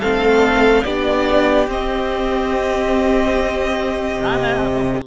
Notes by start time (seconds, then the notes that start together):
0.00 A3 C4 A4 F5
0.83 B3 D4 G4 D5
1.67 C4 D#5
4.18 C3